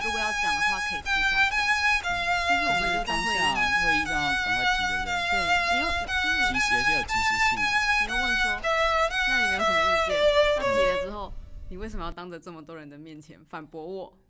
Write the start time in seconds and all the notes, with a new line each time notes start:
0.00 G#5
1.05 G5
1.51 G#5
2.03 F5
3.06 A#5
3.55 G#5
4.05 F#5
5.05 F5
6.07 F#5
6.53 G#5
7.08 A5
7.56 G#5
8.08 F#5
8.63 E5
9.10 F#5
9.58 E5
10.09 D5
10.60 C#5